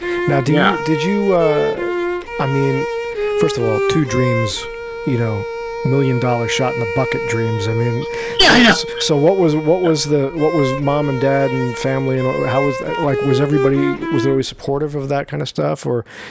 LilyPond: \new Staff \with { instrumentName = "violin" } { \time 4/4 \tempo 4 = 133 f'4 ais'2 a'4 | f'4 ais'2 gis'4 | g'4 c''4 ais'2~ | ais'1~ |
ais'1~ | ais'2. c''4 | ais'2. c''4~ | c''8 ais'8 gis'4 g'8 f'8 e'4 | }